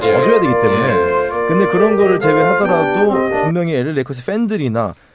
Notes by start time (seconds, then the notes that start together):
0.00 A3 F4 C5 F5
0.21 D#5
0.41 A#4 D5
0.48 A#3
0.87 A3 C5
1.30 A#3 A#4 D5
1.74 A3 G4
1.97 G3 D#5
2.19 A3 F4 C5 F5
2.61 B3 D4 G4 G5
3.08 C4 D#5
3.30 A#3 D4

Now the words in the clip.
다 예. 져줘야 되기 때문에. 예. 근데 그런 거를 제외하더라도 분명히 LA 레이커스 팬들이나